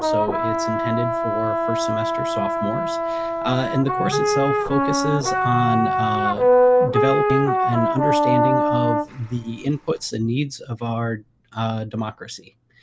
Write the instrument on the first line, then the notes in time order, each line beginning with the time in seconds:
trombone
0.00 D#4
0.30 E4
3.86 F#4
4.11 G#4
4.68 C#4
5.25 F#4
6.35 B3
6.93 G#4
7.47 F#4
7.73 E4
7.97 D4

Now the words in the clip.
So it's intended for first semester sophomores. Uh, and the course itself focuses on uh, developing an understanding of the inputs and needs of our uh, democracy.